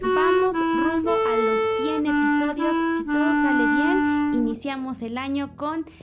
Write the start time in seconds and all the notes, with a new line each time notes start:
0.01 F#4
0.51 E4
1.03 A4
2.03 D4
2.55 E4
3.04 D4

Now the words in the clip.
Vamos rumbo a los 100 episodios. Si todo sale bien, iniciamos el año con